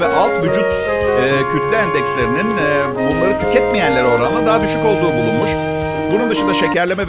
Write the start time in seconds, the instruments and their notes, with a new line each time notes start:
0.00 tuba A#3, trombone C#4, horn C#5, trumpet F#5
0.21 tuba G#3, trumpet F5
0.43 tuba F#3, trombone A#4, trumpet D#5
0.84 tuba G#3, trombone G#4, horn C5
1.06 trombone F#4
1.25 tuba C#3, trombone F4, horn G#4, trumpet C#5
2.59 tuba C#4
2.94 tuba C4, trombone D#4, trumpet D#5
3.39 tuba G#3, horn C5, trumpet F5
3.80 tuba A#3, trombone D4, horn A#4
4.22 tuba D#3, trombone D#4, trumpet G5
5.94 tuba D#4
6.35 tuba D4, trombone F4, trumpet A#5